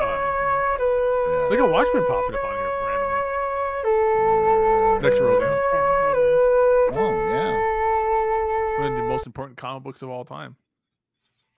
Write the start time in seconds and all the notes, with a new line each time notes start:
0.00 C#5
0.77 B4
2.31 C#5
3.84 A4
5.02 B4
5.39 C#5
6.13 B4
6.94 A4